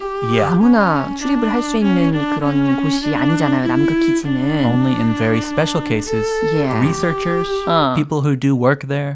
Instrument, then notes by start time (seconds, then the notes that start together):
viola
0.00 G4
0.60 C#4
1.20 D4
1.81 C#4
2.13 D4
2.41 C#4
3.01 D4
3.63 E4
4.24 D4
6.06 A4
6.67 G4